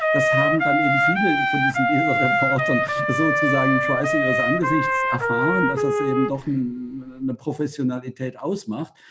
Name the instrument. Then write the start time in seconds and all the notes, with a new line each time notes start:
trumpet
0.00 D#5
0.59 F5
1.15 G5
1.74 F5
2.58 D#5
2.87 D5
4.02 D#5
4.62 C5
5.20 A#4
5.76 G#4